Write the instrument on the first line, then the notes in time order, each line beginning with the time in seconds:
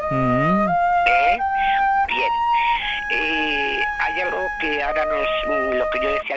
flute
0.00 D#5
0.67 F5
1.37 G5
2.09 A#5
2.80 G#5
4.84 D#5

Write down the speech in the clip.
Mm. ¿Eh? Bien. Eh, hay algo que ahora nos, lo que yo decía